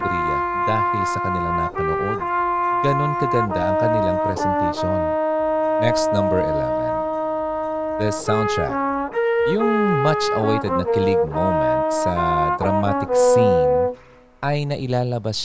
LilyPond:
\new Staff \with { instrumentName = "trombone" } { \time 4/4 \tempo 4 = 138 f'1 | g'4 f'2. | dis'2 d'4 dis'4~ | dis'1~ |
dis'2. gis'4 | cis'4 ais'4 gis'2 | cis'8 c'8 ais4 dis'2 | f'4 dis'8 cis'8 b2 | }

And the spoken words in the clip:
Korea dahil sa kanilang napanood. Ganon kaganda ang kanilang presentation. Next, number 11. The soundtrack. Yung much-awaited na kilig moment sa dramatic scene ay nailalabas